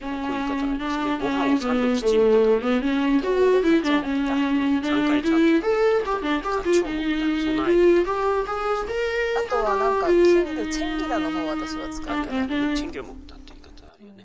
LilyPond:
\new Staff \with { instrumentName = "viola" } { \time 4/4 \tempo 4 = 149 cis'2 d'4 cis'4 | b4 a4. b8 cis'4 | fis'4 e'8 d'8 cis'2 | d'4 e'4 a'4 g'8 d'8 |
g'8 f'8 dis'2 f'4 | g'4 gis'4 ais'4. gis'8 | g'4 f'4 dis'2~ | dis'2 d'8 c'8 d'4 | }